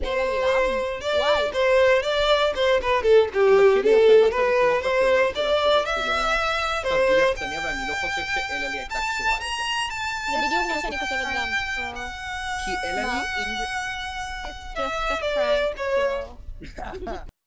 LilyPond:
\new Staff \with { instrumentName = "violin" } { \time 4/4 \tempo 4 = 118 c''2 d''4 c''4 | d''4 c''8 b'8 a'8 g'4 a'8~ | a'8 b'4 c''4 d''4 e''8~ | e''4. c''4 g''4.~ |
g''4. a''4 ais''4 a''8~ | a''4. g''2 fis''8~ | fis''1~ | fis''4 e''4 d''4 cis''4 | }